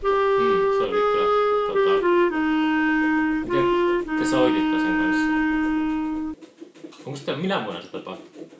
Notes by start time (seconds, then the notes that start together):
0.02 G4
0.88 G#4
1.73 G4
2.01 F4
2.30 D#4
3.46 F4
4.05 D#4